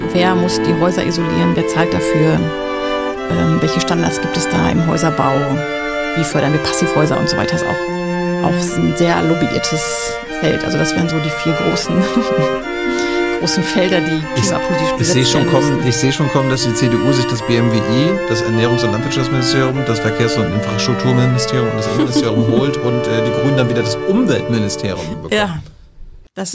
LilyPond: <<
  \new Staff \with { instrumentName = "violin" } { \time 4/4 \tempo 4 = 76 a'4. b'8 c''4 d''4 | e''4 g''4 e''4 f''4 | g''4 a''2 f''4~ | f''4 g''4 f''4 dis''4 |
f''4 g''4 a''4 ais''4 | g''8 a''16 ais''2~ ais''16 a''4~ | a''8 g''8 f''4 e''2 | d''1 | }
  \new Staff \with { instrumentName = "violin" } { \time 4/4 e'2 a'4 g'4~ | g'2 e''4 d''4 | c''2. d''4~ | d''4 dis''4 d''4 c''4 |
ais'2 c''4 ais'4~ | ais'8 c''8 d''4 c''4. d''8 | e''4 d''2 cis''4 | a'1 | }
  \new Staff \with { instrumentName = "viola" } { \time 4/4 c'4. d'8 e'4 d'4 | c'4 d'4 a'2 | g'4 f'2. | ais'2~ ais'8 gis'8 g'4 |
f'4 dis'2 f'4 | dis'4 f'4 g'4 f'4 | e'4 a'4 ais'4 a'8 g'8 | fis'1 | }
  \new Staff \with { instrumentName = "cello" } { \time 4/4 a,4 a2 b4 | c'4 b4 cis'4 d'4 | e'4 f'4 f4 ais4~ | ais4 dis'4 ais4 c'4 |
d'4 dis'4 c'4 d'4 | dis'4 d'4 e'4 f'4 | cis'4 d'4 g4 a4 | d1 | }
>>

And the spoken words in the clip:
wer muss die Häuser isolieren, wer zahlt dafür, ähm, welche Standards gibt es da im Häuserbau, wie fördern wir Passivhäuser und so weiter. Das ist auch auch ein sehr lobbyiertes Feld. Also das wären so die vier großen großen Felder, die klimapolitisch besetzt ich, ich werden kommen, Ich sehe schon kommen, dass die CDU sich das BMWI, das Ernährungs- und Landwirtschaftsministerium, das Verkehrs- und Infrastrukturministerium und das Innenministerium holt und äh, die Grünen dann wieder das Umweltministerium bekommen. Ja, das